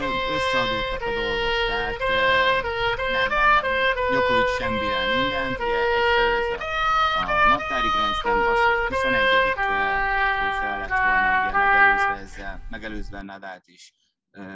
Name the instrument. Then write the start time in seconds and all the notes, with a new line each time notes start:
oboe
0.00 C5
1.00 A#4
1.99 C5
2.63 A#4
2.98 C5
3.29 D5
3.62 C5
3.95 B4
4.61 C5
5.59 A#4
6.60 D#5
7.27 D5
7.58 D#5
8.24 A#4
8.91 C5
9.56 G4
10.89 F#4
11.52 G4